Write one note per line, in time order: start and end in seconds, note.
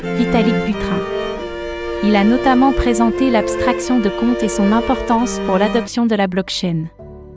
0.00 0.70 F3
0.00 0.69 C4
0.00 0.70 A4
0.00 0.71 F5
0.70 1.02 G3
0.70 1.37 G4
0.70 3.11 A#4
0.70 1.38 D#5
1.02 1.37 A3
1.37 3.14 A#3
1.37 5.17 F4
1.37 3.11 D5
3.12 3.81 A3
3.12 3.80 C5
3.12 3.83 C5
3.80 4.50 A#3
3.80 5.87 A#4
3.80 5.17 D5
4.50 5.19 A3
5.17 5.88 G3
5.17 5.87 G4
5.17 5.86 D#5